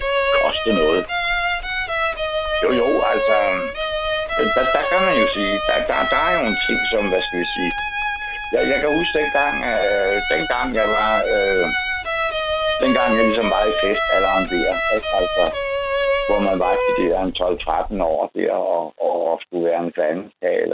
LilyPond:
\new Staff \with { instrumentName = "violin" } { \time 4/4 \tempo 4 = 112 cis''4 dis''4 f''4 fis''8 e''8 | dis''4 cis''2 dis''4 | e''4 cis''4 dis''4 e''4 | fis''4 gis''2. |
fis''8 gis''4. fis''2 | e''4 fis''4. e''8 dis''4 | cis''4 dis''4 e''4 fis''8 e''8 | dis''4 cis''2 b'4 | }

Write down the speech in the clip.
koster noget. Jo, jo, altså, der, der kan man jo sige, der, der, der er jo en ting, som, hvad skal vi sige, jeg, jeg kan huske dengang, øh, dengang jeg var, øh, dengang jeg ligesom var i festalderen der, ikke? altså, hvor man var til det der 12-13 år der, og, og skulle være en fandestal